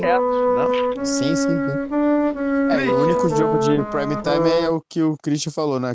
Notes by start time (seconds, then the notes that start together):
0.00 B3
0.94 C#4
1.90 D4
2.34 C#4
2.85 B3
3.29 A3
3.75 G#3
4.23 E3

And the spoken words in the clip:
Diretos, não? Sim, sim, sim. É, o único jogo de prime time é o que o Christian falou, né?